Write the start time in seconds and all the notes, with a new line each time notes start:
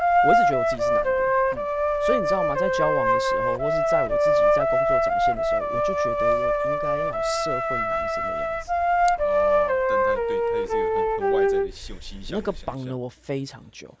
0.00 F5
0.51 E5
0.78 D5
1.04 C5
1.55 D5
2.54 C5
3.58 E5
4.09 D5
4.59 E5
5.09 F5
5.35 E5
5.60 D5
7.11 E5
8.67 F5
9.18 D5
9.67 C5
10.15 A#4
10.68 A4
11.19 G4